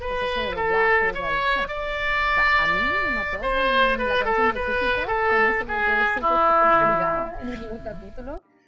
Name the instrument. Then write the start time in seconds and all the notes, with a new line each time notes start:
oboe
0.00 B4
0.56 A4
1.14 C#5
1.68 D5
3.41 C5
3.98 B4
4.24 A4
4.55 B4
5.07 A4
5.68 G#4
6.21 E4